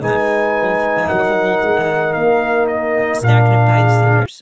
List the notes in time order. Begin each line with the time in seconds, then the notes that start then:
0.00 G#3 D#4 B4 G#5
1.07 F#3 A#4 F#5
1.62 G#3
2.13 A#3 F5
2.67 D#5
3.21 A#2 D4 F5
3.74 G#4